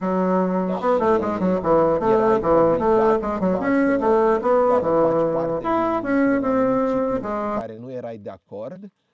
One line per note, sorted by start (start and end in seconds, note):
0.00 0.80 F#3
0.80 0.99 B3
0.99 1.19 A3
1.21 1.39 G#3
1.39 1.59 F#3
1.62 1.99 E3
1.99 2.39 A3
2.41 2.78 E3
2.78 3.18 A3
3.21 3.40 G#3
3.40 3.59 F#3
3.59 3.99 C#4
4.00 4.40 A3
4.41 4.81 B3
4.81 5.61 E3
5.63 6.03 E4
6.03 6.41 C#4
6.41 7.21 C4
7.21 7.61 G#3